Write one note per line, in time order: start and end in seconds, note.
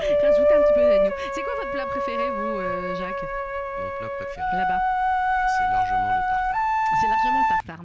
0.00 1.09 D5
1.09 4.35 C#5
4.35 6.53 F#5
6.53 7.60 A5